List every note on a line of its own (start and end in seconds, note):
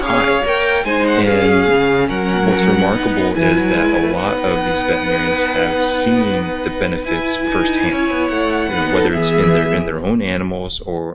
0.00 0.41 C#4
0.00 0.44 G#4
0.00 0.84 C#5
0.00 0.45 F5
0.45 0.84 A#3
0.45 0.85 A#4
0.45 0.85 G5
0.84 1.25 G#3
0.84 1.26 D#4
0.84 1.26 C5
0.84 1.05 G#5
1.06 1.25 F#5
1.25 2.92 C#4
1.25 1.70 C#4
1.25 2.08 G#4
1.25 2.07 F5
1.70 2.09 C#3
2.08 2.92 F#3
2.08 2.90 A#4
2.08 3.33 F#5
2.92 3.34 B3
2.92 3.33 D#4
2.92 7.91 B4
3.33 3.56 E3
3.33 4.16 E4
3.33 4.16 G#5
3.56 3.75 F#3
3.75 3.95 G#3
3.98 4.14 A3
4.14 7.04 B3
4.14 7.06 D#4
4.14 7.05 F#5
7.04 7.45 E4
7.04 8.72 E4
7.04 8.27 G#5
7.48 7.90 D#4
7.90 8.10 C#4
7.90 8.69 C#5
8.10 8.30 B3
8.27 8.71 A3
8.27 9.10 F#5
8.69 9.13 B3
8.69 9.12 D#4
8.69 8.90 B4
8.91 9.12 A4
9.12 9.97 E3
9.12 9.95 B3
9.12 9.97 G#4
9.12 9.94 E5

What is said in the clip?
high. And what's remarkable is that a lot of these veterinarians have seen the benefits firsthand. You know, whether it's in their in their own animals or